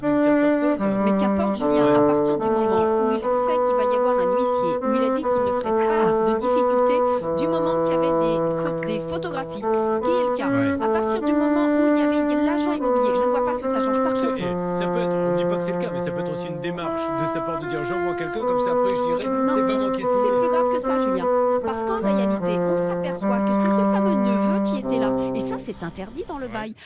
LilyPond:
\new Staff \with { instrumentName = "bassoon" } { \time 4/4 \tempo 4 = 75 d'4 g4 d4 a4 | b2 c'8 b8 a4 | b4 e2. | a8 b8 cis'8 a8 d'2 |
b4 c'4 f2~ | f4 e'4 f'4 b4 | c'4 b4 c'8 b8 a8 g8 | f4 g2 c4 | }